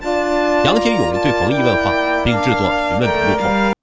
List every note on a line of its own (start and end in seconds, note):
0.00 0.78 D4
0.00 1.50 F4
0.00 3.73 D5
0.00 0.75 A5
0.75 3.00 A#3
0.75 1.12 A#5
1.14 1.50 A5
1.50 2.27 E4
1.50 2.25 G5
2.26 3.03 D4
2.26 3.01 F5
3.00 3.38 A3
3.00 3.73 A#4
3.00 3.38 G5
3.38 3.73 G3
3.38 3.73 F5